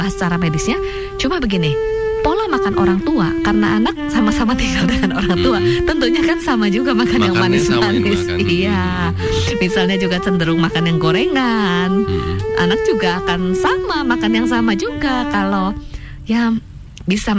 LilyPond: \new Staff \with { instrumentName = "viola" } { \time 4/4 \tempo 4 = 121 g'2. a'4~ | a'4 g'8 f'8 e'2 | d'4 c'4. f'4. | e'4 f'2.~ |
f'2 g'8 a'8 ais'8 a'8 | ais'8 g'8 e'8 a'16 g'16 fis'4 g'4~ | g'4 a'4. g'8 fis'4 | e'2 d'2 | }